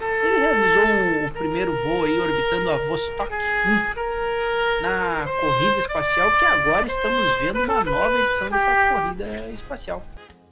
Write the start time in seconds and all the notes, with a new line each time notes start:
0.00 A4
1.34 A#4
3.30 G#4
3.96 A#4
5.25 C5
5.88 D5
6.87 C5
7.54 B4
7.67 A4
7.85 B4
8.51 G4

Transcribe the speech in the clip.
Ele realizou um- o primeiro voo aí orbitando a Vostok 1 na corrida espacial, que agora estamos vendo uma nova edição dessa corrida espacial.